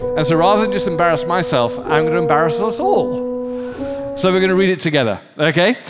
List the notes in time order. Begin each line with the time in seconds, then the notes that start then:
0.00 B3
1.87 A#3
2.80 B3
3.77 C#4